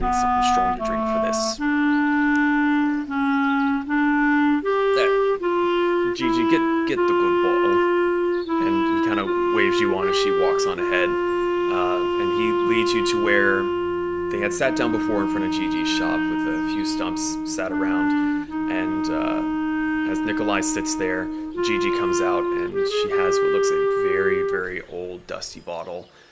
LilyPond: \new Staff \with { instrumentName = "clarinet" } { \time 4/4 \tempo 4 = 78 b4 a4 d'2 | cis'4 d'4 g'4 f'4 | e'4 f'2 e'4 | f'4 g'4 f'2~ |
f'2. dis'4~ | dis'2. d'4 | dis'1 | f'4. g'16 gis'16 g'2 | }